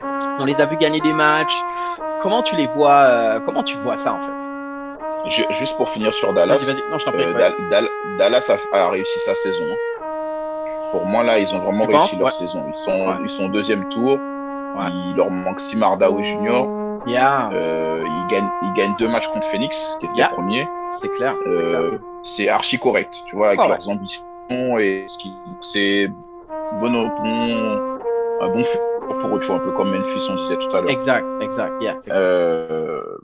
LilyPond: \new Staff \with { instrumentName = "trombone" } { \time 4/4 \tempo 4 = 60 cis'8 dis'8 f'4 dis'4 cis'4~ | cis'4 dis'4 gis'2~ | gis'4 ais'4 dis'2~ | dis'4 cis'2. |
gis4 cis'8 dis'8 f'4 dis'4 | f'4 g'4 f'2~ | f'2~ f'8 dis'8 d'8 c'8 | ais4 c'2. | }